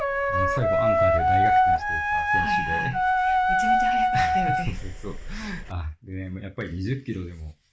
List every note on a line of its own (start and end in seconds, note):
0.00 0.59 C#5
0.60 1.18 E5
1.18 1.76 F#5
1.78 2.91 G#5
2.91 4.68 F#5